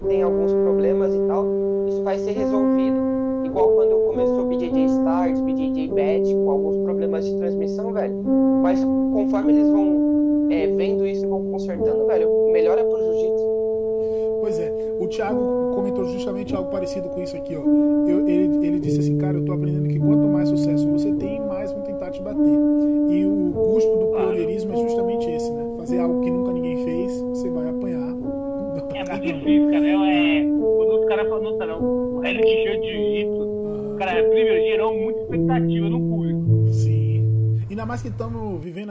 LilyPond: \new Staff \with { instrumentName = "tuba" } { \time 4/4 \tempo 4 = 51 g2 c'4 a8 b8 | c'4 g2 c'4 | d'4 g4 a2~ | a4 b4 cis'4 d'4 |
d4 d'4 cis'4 d'4 | a4 ais4 b2 | cis'4 d'4 a4 b8 a8 | gis4 a4 e4 a,4 | }